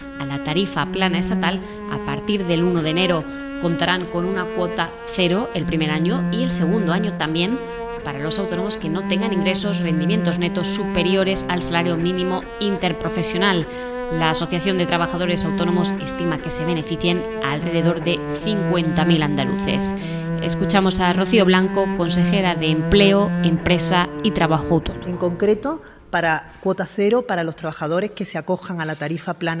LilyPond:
\new Staff \with { instrumentName = "cello" } { \time 4/4 \tempo 4 = 75 cis'4 fis4 gis4 ais8 c'8 | cis'4 a4 ais4 f4~ | f4 ais4 a4 g4 | f4 g4 c4 c'8 ais8 |
a4 b4 c'4 g4 | c'8 b8 a4 e8 d8 e8 f8 | g4 e4 fis4 g8 f8 | e4 f8 e8 d4 ais,4 | }